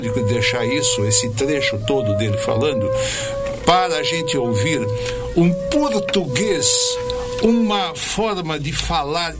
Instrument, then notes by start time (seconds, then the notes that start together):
horn
0.00 B4
1.35 C#5
1.81 D#5
2.26 C#5
2.67 C5
3.14 C#5
3.60 B4
5.40 C#5
6.26 B4